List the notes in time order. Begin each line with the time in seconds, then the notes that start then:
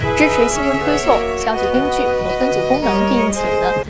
0.00 E4 G#4 B4 E5
0.24 D#4
0.51 C#4 C#5
0.80 B3
1.02 A#3 F#4
1.52 B3 B4 D#5
2.79 G3 A#4 C#5
3.32 G#3 G#4 C5